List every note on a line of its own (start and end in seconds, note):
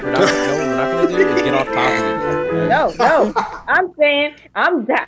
0.00 0.56 B3
0.00 0.55 D4
0.00 1.11 G4
0.00 0.57 D5
0.57 1.09 C4
0.57 1.11 E5
1.09 1.64 B3
1.09 1.64 D4
1.09 1.65 G#4
1.09 1.65 D5
1.65 2.16 A3
1.65 2.21 E4
1.65 2.47 A4
1.65 2.19 C5
2.16 2.43 D3
2.16 2.47 F4
2.16 2.73 B4
2.47 2.78 E3
2.47 2.59 E4
2.47 2.76 G#4
2.59 2.72 D4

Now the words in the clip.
We're not. know what we're not gonna do is get off topic again. No, no. I'm saying I'm.